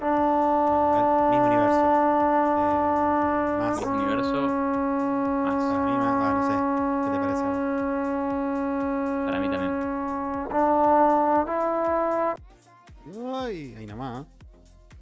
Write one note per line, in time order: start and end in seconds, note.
0.00 3.81 D4
3.83 10.50 C#4
10.51 11.46 D4
11.46 12.36 E4